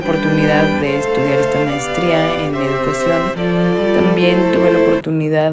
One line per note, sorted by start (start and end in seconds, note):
0.00 0.85 G3
0.00 0.84 D4
0.00 0.83 B4
0.00 0.83 G5
0.83 1.67 A3
0.83 1.67 A4
0.83 1.66 C5
0.83 2.52 F5
1.66 2.51 B3
1.66 3.36 G4
1.66 2.50 D5
2.52 3.34 C4
2.52 3.36 C5
2.52 3.35 E5
3.34 3.76 F3
3.34 4.20 F4
3.34 5.01 A4
3.34 4.18 D5
3.77 4.18 G3
4.18 5.01 A3
4.18 5.01 E4
4.18 5.01 C5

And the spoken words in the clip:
oportunidad de estudiar esta maestría en educación, también tuve la oportunidad